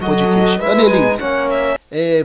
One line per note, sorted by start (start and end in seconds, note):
0.00 0.59 F#3
0.00 0.60 F#4
0.00 0.58 A4
0.00 0.60 D#5
0.58 1.19 G#3
0.58 0.90 E4
0.58 1.18 B4
0.58 0.86 E5
0.86 1.19 D#4
0.86 1.17 G#5
1.19 1.76 A#3
1.19 1.76 C#4
1.19 1.76 C#5
1.19 1.49 F#5
1.50 1.76 E5